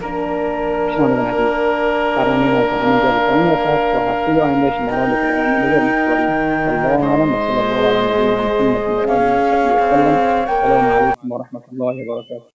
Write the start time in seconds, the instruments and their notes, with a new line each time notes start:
0.00 cello A#3, horn D4, oboe A#4, flute A#4
2.80 flute F5
4.88 horn D#4, cello D#4, flute G5
6.28 cello D#3
6.99 cello G#3, oboe C5, flute D#5
7.67 horn G#4
9.06 cello C#4, oboe C#5, flute F5
9.79 cello C4
10.45 cello A#3, horn A#4, flute G5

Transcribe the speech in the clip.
شنوندگان عزیز برنامه ما تا همین جا به پایین می‌رسد. تا هفته آینده شما را به خداوند بزرگ میسپاریم. والله أعلم وصلى الله على نبينا محمد وآله وصحبه وسلم. السلام عليكم ورحمة الله وبركاته.